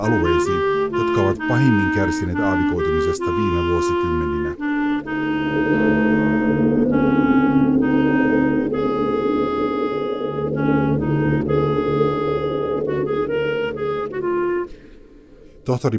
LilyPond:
\new Staff \with { instrumentName = "clarinet" } { \time 4/4 \tempo 4 = 131 dis'8 f'8 g'4 f'4 dis'4~ | dis'4 d'4 g'4 f'4~ | f'2 d'4 dis'4~ | dis'2. cis'4~ |
cis'4 dis'2 gis'4~ | gis'2. cis'4 | dis'4 gis'2. | fis'8 gis'8 ais'4 gis'8. fis'16 f'4 | }